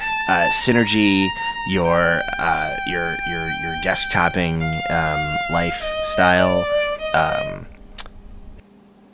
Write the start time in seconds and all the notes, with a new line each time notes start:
0.00 A5
0.60 A#5
1.84 G5
4.60 F5
5.80 D#5
6.37 D5
6.98 D#5